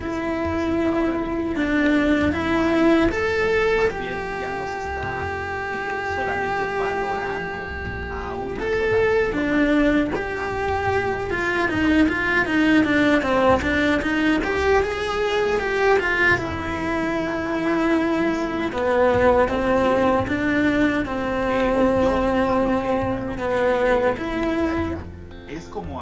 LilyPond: \new Staff \with { instrumentName = "cello" } { \time 4/4 \tempo 4 = 77 e'2 d'4 e'4 | a'4 g'2.~ | g'2. a'4 | d'4 g'4. f'8 dis'8 f'8 |
dis'8 d'8 c'8 d'8 dis'8 g'8 gis'4 | g'8 f'8 e'2. | b4 c'4 d'4 c'4~ | c'2 b4 e'4 | }